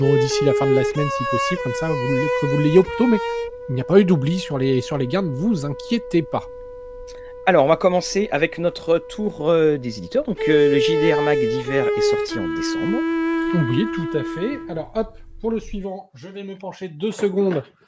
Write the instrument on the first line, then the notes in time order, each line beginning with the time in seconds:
violin
0.00 A4
0.30 G#4
0.94 C#5
1.56 B4
2.85 A#4
3.48 B4
10.37 A4
11.65 G#4
12.29 E4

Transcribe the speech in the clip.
d'ici la fin de la semaine si possible, comme ça vous, que vous l'ayez au plus tôt. Mais il n'y a pas eu d'oubli sur les, sur les gains, ne vous inquiétez pas. Alors, on va commencer avec notre tour euh, des éditeurs. Donc, le JDR Mag d'hiver est sorti en décembre. Oui, tout à fait. Alors, hop, pour le suivant, je vais me pencher deux secondes.